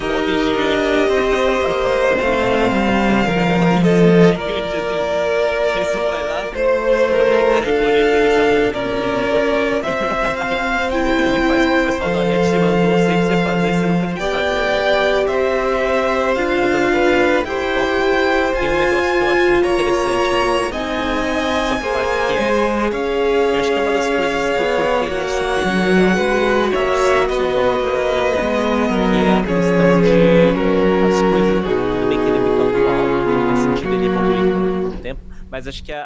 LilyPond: <<
  \new Staff \with { instrumentName = "violin" } { \time 4/4 \tempo 4 = 55 dis''2 f''4. dis''8 | d''2 c''4 f''4 | d''4 e''8 f''8 g''4 f''4~ | f''4 g''4 e''4 f''4 |
g''4 gis''4 ais''4 gis''4~ | gis''4 f''2 fis''4~ | fis''8 e''8 dis''2 cis''8 b'8 | ais'4 gis'2 fis'4 | }
  \new Staff \with { instrumentName = "violin" } { \time 4/4 ais'4 c''2 ais'8 a'8 | ais'2 c''8 ais'8 a'4 | ais'4 c''2.~ | c''4 d''4 c''4. b'8 |
c''2 cis''4 dis''4 | c''4 cis''2. | b'8 cis''8 b'4. ais'8 gis'4 | fis'2 f'4 fis'4 | }
  \new Staff \with { instrumentName = "viola" } { \time 4/4 g'2 c'4 f'4~ | f'1~ | f'2 e'4 a'4~ | a'4 g'2 f'4 |
g'4 f'2 dis'4 | gis'2. fis'4~ | fis'2 b4 cis'4~ | cis'4 dis'4 cis'8 b8 ais4 | }
  \new Staff \with { instrumentName = "cello" } { \time 4/4 dis'8 d'8 c'8 ais8 a8 g8 f4 | ais2 a4 d'4 | cis'4 c'2 f4~ | f4 b4 c'4 d'4 |
e'4 f'4 ais4 c'4 | ais8 gis8 cis'4. b8 ais8 fis8 | gis8 ais8 b8 ais8 gis8 fis8 f4 | fis4 b,4 cis4 fis4 | }
>>